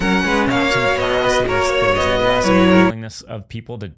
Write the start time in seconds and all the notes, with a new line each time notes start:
0.00 F#3 C#4 A#4 F#5
0.24 G#3 B4
0.49 A#3 C#5 F5
0.71 F#4
0.95 B3 D#5
1.21 B4
1.46 A#3 A#4 C#5
1.69 C#5
1.94 B3 D#5
2.19 B4
2.43 F#3 E4 C#5
2.69 A#4